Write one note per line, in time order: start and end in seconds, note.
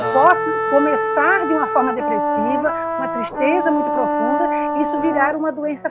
0.01 1.98 A4
1.98 2.64 D4
2.65 3.31 E4
3.35 5.33 D4